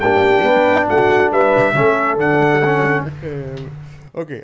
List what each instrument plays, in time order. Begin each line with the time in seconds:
0.00 tuba A#3, trombone D4, horn G4, trumpet G5
0.42 tuba B3, horn B4
0.88 tuba A3, horn F#4, trumpet F#5
1.31 tuba G3, horn B4, trumpet E5
1.74 tuba A3, trombone C#4, horn A4
2.16 tuba D3, trombone D4, trumpet F#5
2.65 trombone C#4